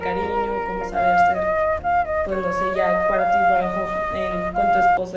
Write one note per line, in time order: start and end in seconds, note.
0.00 0.91 A#4
0.92 1.33 F5
1.33 1.79 D#5
1.82 2.05 F5
2.05 2.27 D#5
2.30 2.74 C#5
2.74 3.18 D#5
3.18 3.61 F5
3.61 4.52 D#5
4.53 4.97 F5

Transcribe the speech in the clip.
cariño, cómo saber ser, pues, no sé, ya para ti, por ejemplo, con tu esposo,